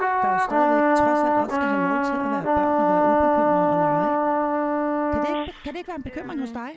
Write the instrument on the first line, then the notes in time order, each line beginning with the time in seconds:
trombone
0.00 F#4
0.49 D4
1.49 C#4
2.44 D4